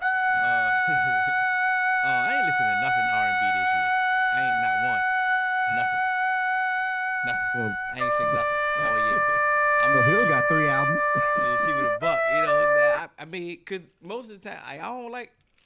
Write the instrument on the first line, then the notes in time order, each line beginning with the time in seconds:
trumpet
0.00 F#5
7.99 D5
12.01 E5
12.46 D5